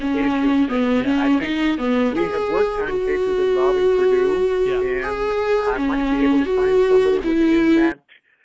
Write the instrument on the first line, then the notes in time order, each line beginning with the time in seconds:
viola
0.00 C#4
0.68 B3
1.04 C#4
1.42 D#4
1.77 B3
2.15 G#4
2.87 F#4
5.02 G#4
5.76 C#4
6.45 F#4
7.24 E4